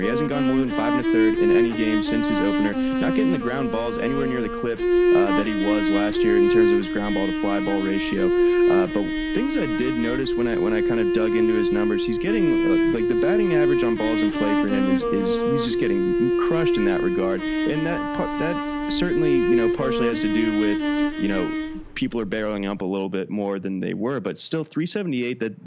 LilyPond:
\new Staff \with { instrumentName = "viola" } { \time 4/4 \tempo 4 = 88 ais8 c'8 d'8 e'8 f'8 dis'8 d'4 | c'4 ais2 f'8. d'16 | dis'4 f'4 dis'2 | f'4 dis'2 f'4~ |
f'2 e'4 f'4~ | f'8 dis'8 d'8 c'8 ais4 f'4~ | f'4. dis'8 d'2 | f'4 ais8 dis'4 d'8 dis'4 | }